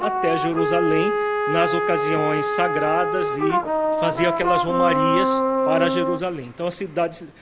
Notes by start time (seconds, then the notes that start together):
0.00 F#4
0.55 G#4
3.39 G4
3.50 F4
3.64 D#4
4.16 E4
4.43 F4
4.67 C4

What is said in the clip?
até Jerusalém nas ocasiões sagradas e faziam aquelas romarias para Jerusalém. Então a cidade